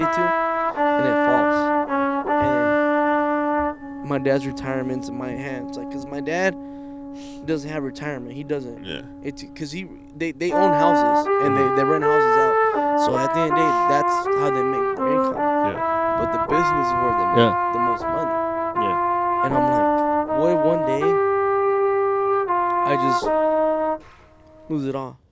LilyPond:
\new Staff \with { instrumentName = "trombone" } { \time 4/4 \tempo 4 = 80 e'4 d'4. cis'8 d'4~ | d'4 cis'2.~ | cis'1~ | cis'2 d'4 g'4 |
a'4 d'8 e'8 f'4 g'4 | c'8 d'8 e'4 f'2 | e'4 f'4 d'4 dis'4 | g'2 f'4 dis'4 | }